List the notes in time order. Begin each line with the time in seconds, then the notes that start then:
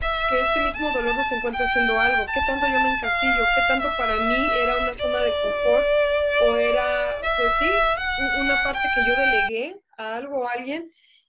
0.01 E5
0.74 A5
1.53 G5
2.27 A5
3.03 F5
3.79 E5
4.99 D5
7.22 E5
7.97 F#5
8.73 G5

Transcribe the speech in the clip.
que este mismo dolor nos encuentra haciendo algo, qué tanto yo me encasillo, qué tanto para mí era una zona de confort o era, pues sí, una parte que yo delegué a algo o a alguien